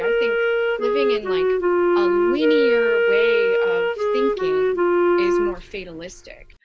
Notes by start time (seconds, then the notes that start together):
0.00 A#4
0.78 G#4
1.22 F#4
1.59 F4
2.38 A#4
3.96 G#4
4.36 F#4
4.75 F4